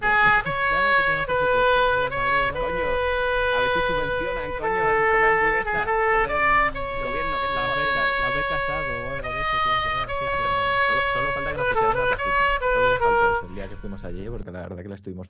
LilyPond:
\new Staff \with { instrumentName = "oboe" } { \time 4/4 \tempo 4 = 143 gis'4 cis''2 b'4~ | b'4 cis''4 b'2~ | b'2. a'4~ | a'4. gis'8 a'4 d''4 |
cis''1~ | cis''2 dis''2 | cis''2.~ cis''8 b'8 | a'8 b'8 cis''4 b'4 ais'4 | }